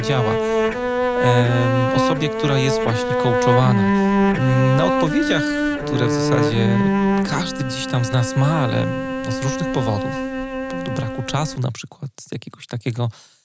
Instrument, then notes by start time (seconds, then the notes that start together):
cello
0.00 A3
0.72 B3
1.47 C4
2.16 A3
2.90 B3
3.63 G3
4.37 C4
5.07 D4
5.80 D3
6.53 G3
7.27 C4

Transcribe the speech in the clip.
działa. Osobie, która jest właśnie coachowana. Mm, na odpowiedziach, które w zasadzie każdy gdzieś tam z nas ma, ale no z różnych powodów, z powodu braku czasu na przykład, z jakiegoś takiego